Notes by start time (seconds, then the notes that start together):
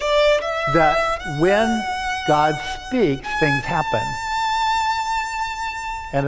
0.00 D5
0.41 E5
1.19 F#5
3.23 G#5
3.62 A5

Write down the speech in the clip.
that when God speaks, things happen. And